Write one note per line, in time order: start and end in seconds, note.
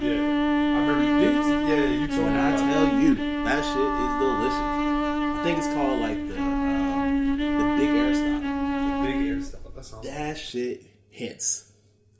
0.00 2.09 D4
2.09 3.14 C#4
3.17 6.33 D4
6.35 7.37 C#4
7.37 8.41 D4
8.41 9.46 C#4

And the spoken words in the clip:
Yeah, I remember. You, didn't you- yeah, you told when me. I tell it. you that shit is delicious. I think it's called like the um, the Big Aristotle. the big air style. That sounds. That shit hits.